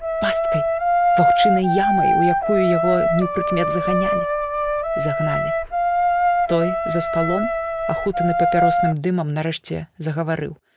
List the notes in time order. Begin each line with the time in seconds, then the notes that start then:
0.00 E5
0.79 F5
1.62 G5
2.41 E5
3.20 D5
4.82 E5
5.70 F5
6.46 E5
8.12 F5